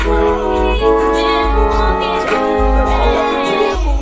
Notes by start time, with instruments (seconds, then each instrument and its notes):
0.00 tuba G#3, saxophone E4 G#4, flute B4
0.37 saxophone D#4 F#4
0.76 tuba A3, saxophone C#4 E4, flute C#5
1.50 tuba G#3, saxophone A4, flute D#5
1.86 tuba F#3
2.26 tuba G#3, saxophone C4 G#4
3.01 tuba A#3, saxophone C#4, flute C#5
3.42 saxophone G4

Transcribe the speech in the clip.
对，小蒋，对，